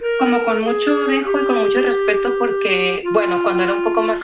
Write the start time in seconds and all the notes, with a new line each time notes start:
0.00 A#4
0.63 G#4
1.24 G4
3.02 F4